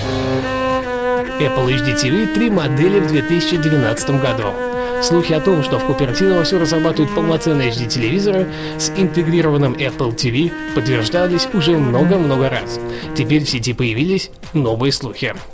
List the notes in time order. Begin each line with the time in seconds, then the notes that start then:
0.02 C3
0.42 C4
0.84 B3
1.27 C4
1.69 D4
2.08 D#4
2.54 D#3
3.13 D#4
3.55 D4
3.99 C4
4.42 B3
5.24 C4
6.09 D4
6.50 D#4
6.93 G#3
7.35 A#3
7.75 D#3
10.47 D#4
11.12 D4
11.32 C4
11.51 A#3
11.74 G#3
11.94 F3
12.16 A#3
12.58 A#2
13.02 D#3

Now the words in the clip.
Apple HD три модели в 2012 году. Слухи о том, что в Купертино вовсю разрабатывают полноценные HD-телевизоры с интегрированным Apple TV, подтверждались уже много-много раз. Теперь в сети появились новые слухи.